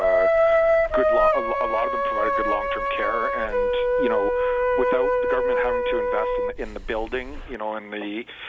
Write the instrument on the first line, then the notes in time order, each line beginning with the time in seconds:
flute
0.00 E5
0.90 D#5
1.32 C#5
3.50 B4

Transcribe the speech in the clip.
Uh, good long, a lot of them provided good long-term care and you know without the government having to invest in the in the building you know in the